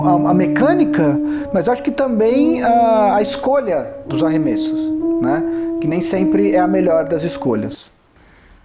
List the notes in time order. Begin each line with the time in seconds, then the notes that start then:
0.00 D4
1.36 C#4
2.29 B3
3.16 C#4
4.08 D#4
5.00 E4
6.16 D#4
6.83 C#4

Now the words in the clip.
a, mecânica, mas acho que também uh, a escolha dos arremessos, né? Que nem sempre é a melhor das escolhas.